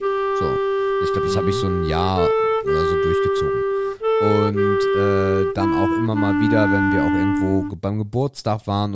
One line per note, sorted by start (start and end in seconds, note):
0.00 2.13 G4
2.14 2.63 A4
2.63 3.96 G4
4.00 4.53 A4
4.53 5.55 G4
5.55 6.08 E4
6.12 7.71 D4